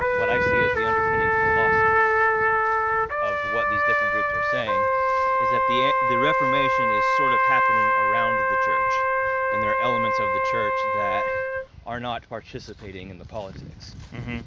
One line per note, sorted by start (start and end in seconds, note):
0.00 0.75 B4
0.75 3.09 A4
3.10 4.65 D5
4.66 11.67 C5